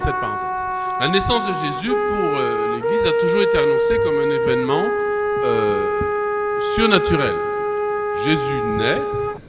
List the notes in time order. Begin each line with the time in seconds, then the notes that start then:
0.00 F#4
1.87 G#4
2.80 A#4
4.67 G#4